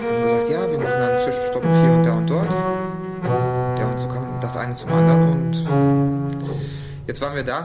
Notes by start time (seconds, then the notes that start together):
0.00 A#3
0.84 B3
1.63 E3
2.46 F#3
3.26 B2
4.88 E3
5.67 C#3